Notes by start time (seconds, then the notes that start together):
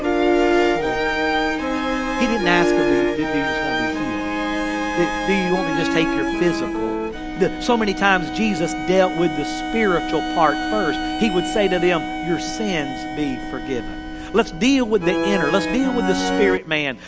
0.00 D4 F4 A#4 F5
0.79 D#4 G5
1.58 C4 C5 G#5
2.37 D4 F4 A#4
3.15 D#4 G5
3.92 G#3 C5 G#5
5.52 C#4 E4 C#5
6.31 G#3 B4
6.72 A3
7.11 B3 D#4 F#5
14.99 E3 E4 G#5
15.42 D#4
15.77 F#3 C#4 F#5
16.18 A#4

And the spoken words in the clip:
whole? He didn't ask him, Do you, do you just want to be healed? Do, you want me to just take your physical? The, so many times Jesus dealt with the spiritual part first. He would say to them, Your sins be forgiven. Let's deal with the inner. Let's deal with the spirit man.